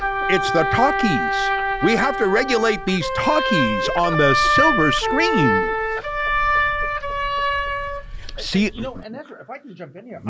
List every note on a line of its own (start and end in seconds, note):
0.00 3.00 G4
3.00 4.00 C5
4.02 5.01 D5
5.01 6.01 A4
6.03 7.00 D5
7.00 8.00 C#5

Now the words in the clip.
It's the talkies. We have to regulate these talkies on the silver screen. See, you know, and that's if I can jump in here, mm-hmm.